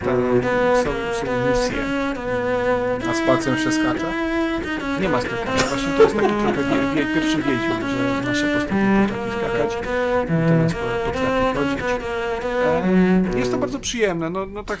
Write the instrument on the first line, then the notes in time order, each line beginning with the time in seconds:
cello
0.01 B2
0.42 B3
0.87 A#3
1.26 B3
1.73 C#4
2.15 B3
3.01 E4
3.42 D#4
3.97 E4
4.63 D#4
4.80 C#4
5.03 B3
5.26 A#3
5.46 C4
5.68 C#4
6.11 G#3
6.55 C#4
6.97 D#4
7.41 E4
7.81 C#4
8.23 D4
8.70 G3
9.08 A#3
9.84 B3
10.28 E3
10.72 A#3
11.14 C4
11.56 C#4
11.80 B3
12.00 A#3
12.42 B3
12.83 F#3
13.27 B2